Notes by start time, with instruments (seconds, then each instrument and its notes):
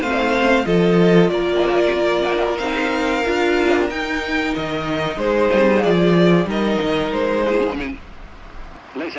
0.00 cello A3, viola C4, violin C5 F5
0.65 cello F3, viola F4, violin A4 D#5
1.29 cello A#3, violin A#4 D5
2.57 cello C4, viola D#4, violin F5
3.25 cello D4, viola F4
3.89 cello D#4, viola D#4, violin G5
4.54 cello D#3, violin D#5
5.16 cello G#3, violin G#4 C5
5.52 cello G3
5.82 cello F3, viola F4, violin D5
6.45 cello G3, viola D#4, violin A#4 D#5
6.81 cello D#3
7.12 cello G#3, violin C5
7.44 violin G#4